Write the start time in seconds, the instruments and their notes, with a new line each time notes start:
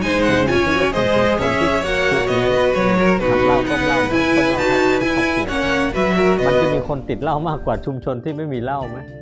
0.00 cello G#3, viola D#4, violin C5 G#5
0.22 violin F#5
0.46 cello C#4, viola F4, violin C#5 G#5
0.70 viola F#4
0.91 cello G#3, viola G#4, violin C5 D#5
1.37 cello C#4, violin C#5 E5
1.82 cello A#3, viola F#4, violin F#5
2.27 cello B3, violin D#5
2.52 violin B4
2.74 cello F#3, violin C#5
2.98 violin A#4
3.18 cello B2, viola D#4, violin F#4 B4
3.64 cello B3, violin B4 F#5
4.09 viola E4, cello E4, violin G#5
4.56 cello D#4, viola F#4, violin A5
5.00 viola E4, cello E4, violin G#5
5.46 cello A#3, viola C#4, violin C#5 F#5
5.92 cello F#3, viola F#4, violin B4 E5
6.16 violin A#4
6.37 cello B3, violin B4 D#5